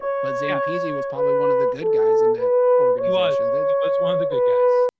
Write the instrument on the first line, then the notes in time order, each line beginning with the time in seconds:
horn
0.00 C#5
1.16 B4
1.81 A4
2.38 B4
2.97 C#5
4.30 B4